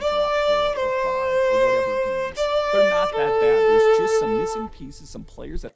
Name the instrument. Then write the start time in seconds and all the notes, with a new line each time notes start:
violin
0.00 D5
0.75 C5
2.36 D5
3.11 A4